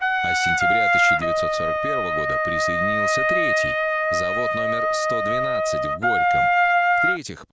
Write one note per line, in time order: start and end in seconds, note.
0.00 0.60 F#5
0.60 1.20 F5
1.21 6.01 D#5
6.02 7.17 F5